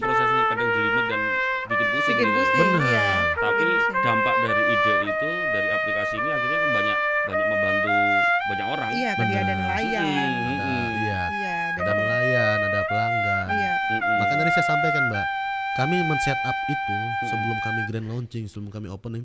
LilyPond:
\new Staff \with { instrumentName = "trumpet" } { \time 4/4 \tempo 4 = 107 a'4 ais'4 c''4 d''4 | c''4 d''4 ais'4 c''4 | d''4 dis''2 d''4~ | d''4 dis''4 f''4 g''4~ |
g''2 gis''2~ | gis''4 dis''2 f''4 | g''4 f''2 g''4~ | g''1 | }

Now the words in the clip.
prosesnya kadang jelimet dan bikin pusing Bikin gitu. pusing, Benar. iya. Tapi Bikin pusing. dampak dari ide itu dari aplikasi ini akhirnya kan banyak banyak membantu banyak orang. Iya, tadi ada nelayan. ada iya, Iya, dan ada nelayan, ada pelanggan. Iya. Maka tadi saya sampaikan, Mbak, kami men-setup itu sebelum kami grand launching, sebelum kami opening